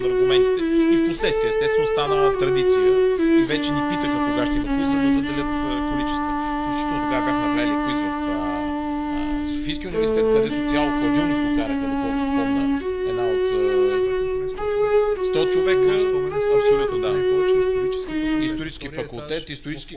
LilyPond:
\new Staff \with { instrumentName = "viola" } { \time 4/4 \tempo 4 = 103 fis'4 e'4 a'4. g'8 | fis'4. e'8 d'2 | cis'4 d'2.~ | d'1~ |
d'4 a4 d'2 | cis'2 fis'2~ | fis'4 gis'4 fis'2 | gis'4 fis'2 dis'4 | }